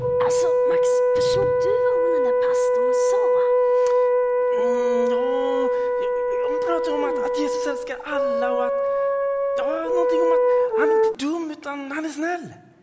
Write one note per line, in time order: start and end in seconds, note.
0.00 8.09 B4
8.09 9.80 C#5
9.84 10.70 B4
10.70 11.13 A4